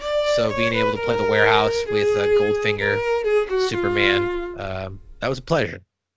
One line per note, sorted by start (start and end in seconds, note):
0.00 0.47 D5
0.50 0.73 C#5
0.73 0.95 B4
0.95 1.85 A#4
1.85 2.78 G#4
2.79 3.24 A#4
3.24 3.47 G#4
3.49 3.72 F#4
3.72 4.65 F4